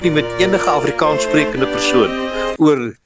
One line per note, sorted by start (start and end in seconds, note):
0.01 0.52 A#2
0.01 1.25 F4
0.01 1.02 A#4
0.01 1.01 D5
0.52 1.03 A#3
1.01 1.54 A3
1.01 1.52 C5
1.01 1.53 C5
1.25 1.51 D#4
1.53 2.04 B3
1.53 2.04 D4
1.53 2.30 G4
1.53 2.05 D5
2.04 2.30 C4
2.04 2.56 C4
2.04 2.56 D#5
2.30 2.55 G#4
2.30 2.56 C5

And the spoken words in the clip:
nie met enige Afrikaanssprekende persoon oor